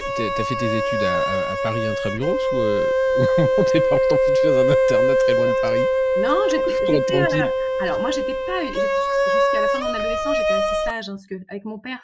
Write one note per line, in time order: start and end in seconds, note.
0.00 2.18 C#5
2.21 8.74 C5
8.74 9.81 C#5
9.81 10.90 D#5